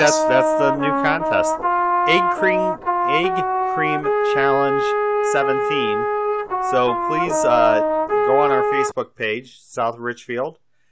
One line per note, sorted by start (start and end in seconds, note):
0.00 0.77 D#4
0.77 1.18 C#4
1.18 1.59 D#4
1.62 2.37 F4
2.37 2.77 D#4
2.85 3.22 F4
3.22 4.03 F#4
4.03 6.46 G#4
6.49 6.86 F#4
6.86 7.27 F4
7.29 8.08 D#4
8.08 8.89 G#4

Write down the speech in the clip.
that's that's the new contest. Egg cream egg cream challenge seventeen. So please uh, go on our Facebook page, South Richfield,